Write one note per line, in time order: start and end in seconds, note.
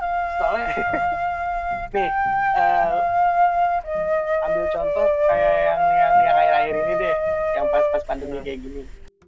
0.00 1.89 F5
1.93 2.87 G5
2.88 3.82 F5
3.83 4.78 D#5
4.78 5.72 D5
5.72 6.66 F5
6.66 7.58 D#5
7.58 8.05 D5